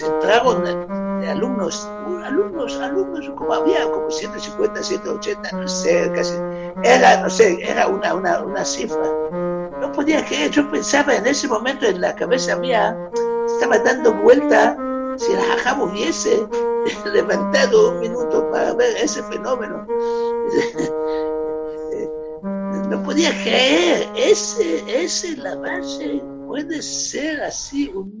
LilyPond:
\new Staff \with { instrumentName = "bassoon" } { \time 4/4 \tempo 4 = 71 dis8 f8 g4 gis4 cis4 | dis4 gis4. fis8 f4 | fis4 gis4 cis8 dis8 f8 cis8 | gis2~ gis8 f4 ais8~ |
ais8 dis'8 d'8 c'8 ais8 gis4 ais8 | gis8 g8 f8 dis4 gis4 ais8~ | ais8 dis2 g4. | gis2 cis2 | }